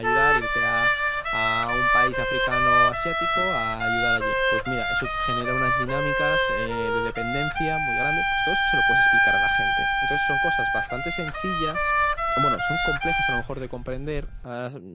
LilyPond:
\new Staff \with { instrumentName = "oboe" } { \time 4/4 \tempo 4 = 143 a'4 d''2 e''4 | d''4 c''4 d''4 e''4~ | e''4 f''4 c''4 f''4 | dis''4 d''4 c''2 |
ais'4 f''4 g''2~ | g''1~ | g''2 f''4 dis''4 | d''4 e''4 f''4 g''4 | }